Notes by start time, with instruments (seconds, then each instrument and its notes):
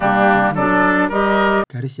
0.00 bassoon G3, clarinet A#3, oboe D4, flute G4
0.54 bassoon F#3, clarinet D4, oboe A4, flute D5
1.08 bassoon G3, clarinet G4, oboe A#4, flute D#5